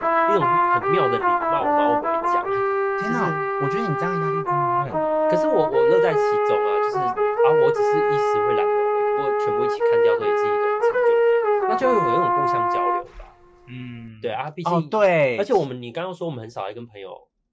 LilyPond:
\new Staff \with { instrumentName = "trombone" } { \time 4/4 \tempo 4 = 147 e'4 f'4 g'4 f'8 e'8 | d'4 e'8 f'8 g'2~ | g'2. f'4 | dis'2 ais'4 gis'4~ |
gis'4 fis'8 gis'8 ais'4 gis'4~ | gis'1 | ais'4 gis'4. ais'16 b'16 ais'4 | gis'8 fis'8 f'2. | }